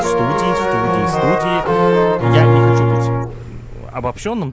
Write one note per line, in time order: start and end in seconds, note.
0.00 0.27 A#3
0.00 0.57 F4
0.00 1.11 A#4
0.00 1.10 C#5
0.30 0.57 G#3
0.57 0.84 F#3
0.57 1.65 F#4
0.85 1.09 F3
1.09 1.64 D#3
1.09 1.40 C5
1.09 1.65 D#5
1.40 1.66 A#4
1.65 2.20 F3
1.65 1.92 F4
1.65 2.20 A4
1.65 2.20 C5
1.92 2.19 D#4
2.19 3.29 A#2
2.19 3.29 C#4
2.19 3.29 F4
2.19 3.29 A#4